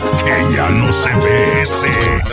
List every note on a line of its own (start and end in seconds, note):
0.00 0.55 G#3
0.00 0.53 C4
0.00 0.53 D#4
0.00 0.83 G#4
0.53 1.11 C#3
0.53 1.08 C#4
0.53 0.82 F4
0.83 1.10 G4
0.83 1.10 A#4
1.10 1.67 G#3
1.10 1.66 D#4
1.10 1.65 G#4
1.10 1.65 C5
1.66 2.18 A#3
1.66 2.18 C#4
1.66 1.93 F#4
1.66 2.18 C#5
1.93 2.18 F4